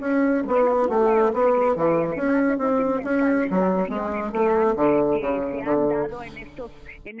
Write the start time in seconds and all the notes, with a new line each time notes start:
0.00 C#4
0.47 B3
0.89 A3
1.33 B3
1.75 E3
2.16 C#4
2.58 C4
3.04 C#4
3.50 F#3
3.88 G#3
4.32 A3
4.75 D3
5.21 C#3
5.64 D3